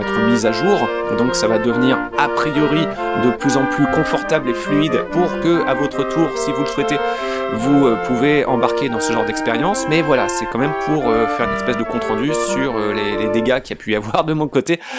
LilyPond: <<
  \new Staff \with { instrumentName = "flute" } { \time 4/4 \tempo 4 = 142 d''4 f''4 d''4 c''4 | ais'4 d''4 e''4 f''4 | g''4 f''8 dis''8 d''8 c''8 dis''4 | d''8 c''4. dis''4 e''4 |
f''4 e''4 f''2 | d''4 g''2. | a''4 g''4 f''4 e''4~ | e''4 d''4 cis''4 d''4 | }
  \new Staff \with { instrumentName = "oboe" } { \time 4/4 ais'4 c''4. ais'4 a'8 | f'4 ais'2 c''4 | g'2~ g'8 c''4 d''8 | b'4 g'4 c''2~ |
c''1 | ais'2. c''4~ | c''4 cis''4 d''2 | cis''4 d''8 ais'8 a'2 | }
  \new Staff \with { instrumentName = "clarinet" } { \time 4/4 g'4 f'2. | d'4 f'4 g'4 f'4 | d'4 c'8 d'8 dis'8 f'8 g'8 gis'8 | d'8 f'8 dis'4 g'2 |
a'4 g'4 a'2 | f'4 dis'2 e'4 | f'4 g'4 a'4 ais'4 | a'8 g'8 f'4 e'8 f'16 g'16 f'4 | }
  \new Staff \with { instrumentName = "bassoon" } { \time 4/4 g4 a4 ais4 f4 | ais,4 ais4 a8 g8 a4 | b4 c'4 gis4 g8 f8 | g4 c4 c'4 ais4 |
a8 ais8 c'4 f2 | ais4 dis4 dis'8 d'8 c'4 | f'4 e'4 d'4 g4 | a4 ais8 g8 a4 d4 | }
>>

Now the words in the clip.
être mises à jour, donc ça va devenir a priori de plus en plus confortable et fluide pour que à votre tour, si vous le souhaitez, vous euh, pouvez embarquer dans ce genre d'expérience, mais voilà, c'est quand même pour faire une espèce de compte-rendu sur les, dégâts qu'il y a pu y avoir de mon côté